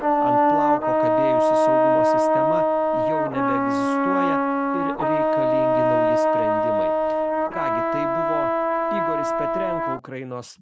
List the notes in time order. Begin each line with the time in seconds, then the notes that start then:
0.00 D4
0.81 D#4
3.31 C#4
5.00 D#4
7.51 E4